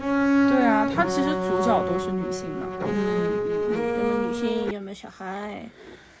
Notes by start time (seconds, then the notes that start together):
0.00 C#4
0.95 F#3
2.85 G#3
3.75 A#3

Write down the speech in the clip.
对啊，它其实主角都是女性嘛。嗯，嗯嗯，要么女性，要么小孩，